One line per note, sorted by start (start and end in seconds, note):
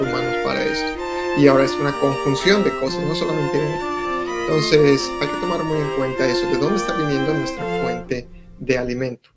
0.00 0.47 D4
0.00 0.48 F4
0.00 0.96 A#4
0.00 0.49 F5
0.49 1.44 D#4
0.49 0.94 D#4
0.49 0.96 G5
0.94 1.89 F4
0.94 1.44 C5
0.94 1.43 A5
1.43 1.91 D4
1.43 2.40 D5
1.43 2.84 A#5
1.90 2.39 A#3
1.90 2.85 G4
2.40 2.86 C4
2.40 2.87 E5
2.86 3.31 F3
2.86 5.70 F4
2.86 3.80 C5
2.86 4.26 A5
3.31 3.54 F4
3.57 3.79 E4
3.79 4.03 D4
3.79 4.25 D5
4.04 4.27 C4
4.25 4.50 A#3
4.25 4.72 D#5
4.25 4.50 B5
4.50 4.73 A3
4.50 4.74 C6
4.73 4.97 A#3
4.73 5.71 D5
4.73 6.16 A#5
4.97 5.20 C4
5.22 5.67 D4
5.67 6.14 E4
5.67 6.14 G4
5.67 6.62 C5
6.14 6.85 F4
6.14 6.63 F4
6.14 6.63 A5
6.62 7.12 A#3
6.62 7.09 D5
6.62 7.56 G5
6.86 6.98 E4
6.99 7.11 D4
7.10 7.58 C4
7.10 7.57 E4
7.10 8.04 C5
7.56 8.06 F3
7.56 8.05 A4
7.56 8.03 F5